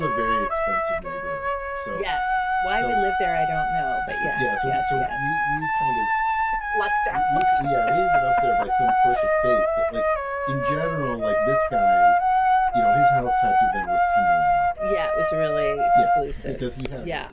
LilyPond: \new Staff \with { instrumentName = "flute" } { \time 4/4 \tempo 4 = 118 cis''4 e''4 cis''2 | fis''1 | gis''4 fis''4 gis''4 a''4~ | a''4 gis''4 fis''4 f''4~ |
f''4 fis''4 dis''4 e''8 dis''8 | cis''2 dis''4 f''4 | fis''4 f''4 fis''4 gis''16 f''8.~ | f''4 dis''2 f''4 | }